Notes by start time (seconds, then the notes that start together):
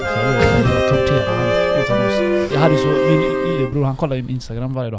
0.00 G#3 G#4 C5 F5
0.35 A#3
0.61 C4 G4 D#5
0.92 D5
1.25 F3 G#4
1.88 G3 G4 B4
2.17 F4
2.49 C3 D#4 G4 C5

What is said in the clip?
Alltså jag lovar dig, jag torterar han utan att... Jag hade så, min li- lillebror han kollar ju Instagram varje dag.